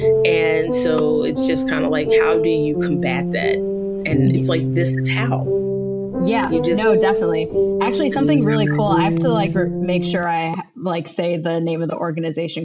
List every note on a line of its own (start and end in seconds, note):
0.00 0.67 A3
0.67 1.35 B3
1.35 2.03 C4
2.05 2.73 A3
2.73 3.41 F3
3.41 4.09 G3
4.11 5.44 C3
5.44 6.12 G3
6.13 6.47 C4
6.51 6.81 B3
6.81 7.49 A3
7.52 8.16 G3
8.16 8.84 D3
8.87 9.54 E3
9.54 10.22 F3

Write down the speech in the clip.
And so it's just kind of like how do you combat that? And it's like this is how. Yeah. You just no definitely Actually, something really cool. I have to like re- make sure I like say the name of the organization